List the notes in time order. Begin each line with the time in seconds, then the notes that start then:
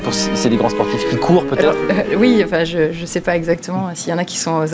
0.00 G3 D#4 A#4 D#5
0.49 G#3 G#4 B4
1.02 C#3 E4
1.25 C#4
1.52 D#3 A#3 G4 A#4
1.79 B3
1.89 C#4
2.01 G#2 B3 D#4 G#4